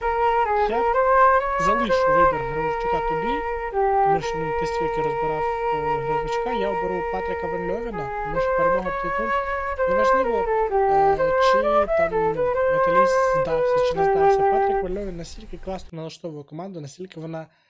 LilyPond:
\new Staff \with { instrumentName = "flute" } { \time 4/4 \tempo 4 = 129 ais'4 gis'8 ais'8 c''4 cis''4 | c''4 ais'2. | g'4 ais'2.~ | ais'1~ |
ais'4 gis'4 c''4 cis''4~ | cis''4 c''4 ais'8 a'8 g'4 | c''4 d''8 e''8 a'8 b'8 c''4~ | c''4 b'4 g'2 | }